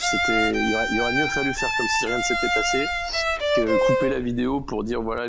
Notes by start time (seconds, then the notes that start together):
0.00 F5
0.53 G5
1.57 A5
2.06 F5
3.12 E5
3.39 D5
3.66 C5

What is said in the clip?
c'était. Il il aurait mieux fallu faire comme si rien ne s'était passé couper la vidéo pour dire voilà